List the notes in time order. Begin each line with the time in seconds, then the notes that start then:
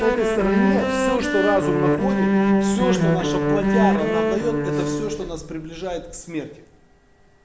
0.00 B3
0.18 A3
0.41 G3
0.79 C4
1.21 D4
1.59 D3
1.98 G3
2.79 F#3
2.99 E3
3.22 D3
3.61 G3
3.99 A3
4.40 D3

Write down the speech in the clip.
на этой стороне все, что разум находит, все, что наша плотяра нам дает, это все, что нас приближает к смерти.